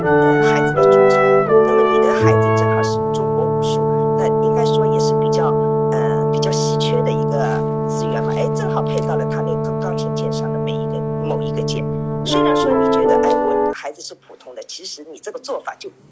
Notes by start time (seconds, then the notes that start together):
0.00 D3 D4 A4 F#5
0.39 A3
0.72 G3 B3 G4 E5
1.46 A3 F#4 D5
2.19 A2 E4 C#5
2.91 D3 F4 D5
12.28 D4 F4 A4
12.64 C4
12.72 E4
13.04 B3 D4
13.40 G#4